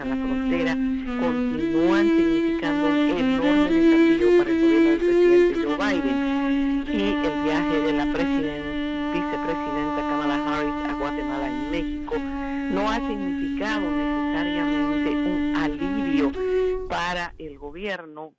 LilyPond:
\new Staff \with { instrumentName = "viola" } { \time 4/4 \tempo 4 = 114 c'2 b4 e'4~ | e'4 d'4 c'8 d'8 e'4 | f'8 e'4 f'4 e'16 d'16 cis'4~ | cis'4 d'2~ d'8 cis'8 |
d'1~ | d'2. cis'4~ | cis'2 d'2~ | d'2 cis'4 fis'4 | }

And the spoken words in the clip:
a la frontera continúan significando un enorme desafío para el gobierno del presidente Joe Biden y el viaje de la vicepresidenta Kamala Harris a Guatemala y México no ha significado necesariamente un alivio para el gobierno